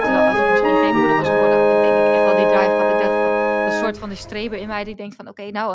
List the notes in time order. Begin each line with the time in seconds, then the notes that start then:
0.00 C4 D#4 D#5 G#5
0.32 G#3 G#4 C#5
0.48 C5
0.62 D#4 C#5 A#5
0.92 D#3 G4 A#4
1.20 G#3 D#4 C5 G#5